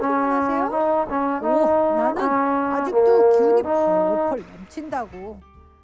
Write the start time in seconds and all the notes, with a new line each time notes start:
0.00 C#4
0.70 D#4
1.09 C#4
1.42 D#4
2.19 C#4
2.91 A#3
3.63 D#4